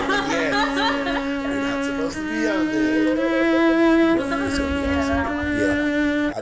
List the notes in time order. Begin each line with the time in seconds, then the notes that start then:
0.00 C#4
2.13 D#4
3.16 E4
4.18 C#4
5.27 D4